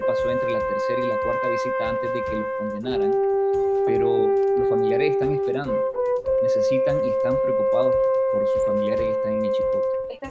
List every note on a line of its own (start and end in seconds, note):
0.00 2.83 C5
2.83 5.64 G4
5.64 5.93 C5
5.94 6.22 B4
6.24 10.19 C5